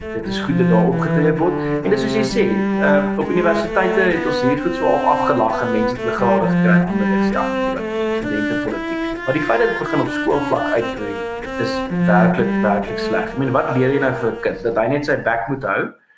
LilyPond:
\new Staff \with { instrumentName = "cello" } { \time 4/4 \tempo 4 = 131 a8 g8 f4 e4 d4 | c4 g2 gis4 | a4 b4 c'2 | b4 a8 g8 f4 g4 |
c'4 a4 d'4 e'4 | f'4. e'8 d'8 cis'8 d'8 c'8 | ais4 c'4 f4 g4 | a4 ais2. | }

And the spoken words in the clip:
dit is goed dat daar opgetree word en dit soos jy sê, uh, op universiteite het ons hierdie goed so half afgelag en mense het hulle grade gekry en ander weg sê ag weet jy wat, studente politiek. Maar die feit dat dit begin op skoolvlak uitbrei is werklik werklik sleg. Ek meen wat leer jy nou vir 'n kind dat hy net sy bek moet hou